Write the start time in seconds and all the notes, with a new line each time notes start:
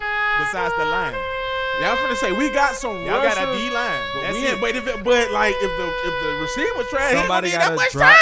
0.00 G#4
0.56 A#4
1.12 C5
2.80 C#5
5.04 B4
7.16 C5